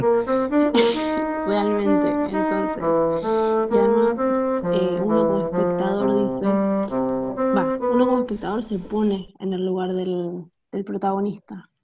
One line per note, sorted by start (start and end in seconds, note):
0.00 0.23 A#3
0.26 0.49 C4
0.49 0.72 D4
0.72 0.93 A#3
0.93 1.83 D#4
1.83 2.29 D4
2.32 2.78 D#4
2.79 3.21 E3
3.21 3.67 A3
3.69 4.15 A#3
4.16 4.62 C4
4.62 5.06 F3
5.06 5.51 E3
5.51 5.96 F3
5.96 6.42 C3
6.42 6.88 G3
6.88 7.34 C3
7.35 7.79 C4
7.79 8.25 B3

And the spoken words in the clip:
realmente. Entonces, y además eh, uno como espectador dice, va, uno como espectador se pone en el lugar del, del protagonista.